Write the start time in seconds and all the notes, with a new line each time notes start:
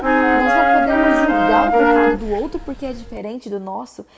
0.00 C4 D#4 G#4 G#5
0.20 F#5
0.42 C#4 F5
0.86 D#4 G4 D#5
1.27 G#3 C5 F5
1.71 A#3 D4 A#4
1.94 G#4